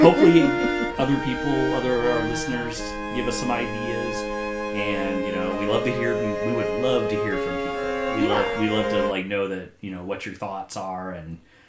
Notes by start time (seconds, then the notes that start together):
0.00 D4 F4 A#4 F5
0.95 D#4 G5
1.85 D#3
2.75 G#3 C5 G#5
5.49 G#4 D#5
7.30 C#4 C#5 F5
7.74 C4
8.20 A#3 A#4
8.67 G#3 C5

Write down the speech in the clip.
Hopefully, other people, other our listeners, give us some ideas. And you know, we love to hear. We, we would love to hear from people. We love Yeah. we love to like know that you know what your thoughts are and